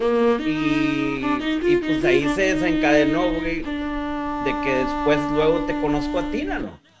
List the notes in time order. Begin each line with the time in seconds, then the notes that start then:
0.00 A#3
0.39 D#4
1.22 D4
1.39 D#4
1.61 F4
1.81 D#4
2.01 F4
2.21 D4
2.38 D#4
3.65 D4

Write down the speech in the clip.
Y, y pues ahí se desencadenó, güey, de que después luego te conozco a ti, ¿no?